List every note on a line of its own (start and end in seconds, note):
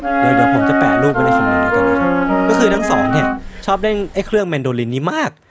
0.00 1.12 C#4
0.00 1.14 C#4
0.00 0.59 G#4
0.00 0.56 F5
0.56 1.13 F#4
0.56 1.12 D#5
1.13 1.69 A3
1.13 1.71 C4
1.13 2.25 F4
1.13 1.41 F5
1.43 1.71 D#5
1.69 1.97 A#3
1.69 2.83 C#4
1.69 2.26 C#5
1.99 2.27 F3
2.26 2.82 F#3
2.26 2.80 A#4
2.26 3.38 D#5
2.80 3.38 G#3
2.80 3.39 C4
2.80 3.08 G#4
3.10 3.38 F#4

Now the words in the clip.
เดี๋ยวเดี๋ยวผมจะแปะรูปไว้ใน comment แล้วกันนะครับ ก็คือทั้งสองเนี่ยชอบเล่นไอ้เครื่องแมนโดลินนี้มาก